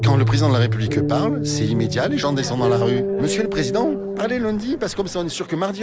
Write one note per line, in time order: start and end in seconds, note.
0.00 0.86 A2
0.88 1.72 D3
1.72 2.58 F#3
2.60 4.31 G3